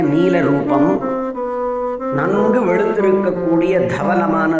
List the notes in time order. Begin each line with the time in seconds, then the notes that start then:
0.00 C#4
0.65 D4
1.00 C4
1.33 B3
1.98 C4
2.33 B3
2.64 A3
2.97 G3
3.34 F3
3.99 G3